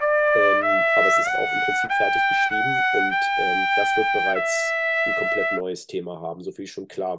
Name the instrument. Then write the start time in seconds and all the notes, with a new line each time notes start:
trumpet
0.00 D5
0.62 E5
1.24 F#5
1.89 G5
2.50 F#5
3.11 G5
4.35 E5